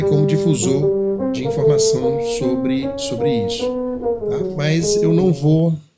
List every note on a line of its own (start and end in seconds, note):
0.00 0.59 G3
0.62 0.80 F#3
0.80 1.18 G3
1.18 1.38 C4
1.44 1.59 A#3
1.59 1.99 A3
2.01 2.40 A#3
2.40 2.80 C4
2.81 3.18 C#4
3.18 3.58 A#3
3.59 3.99 B3
4.01 4.20 A#3
4.20 4.37 G#3
4.37 4.77 F#3
4.81 5.18 G#3
5.18 5.58 C#3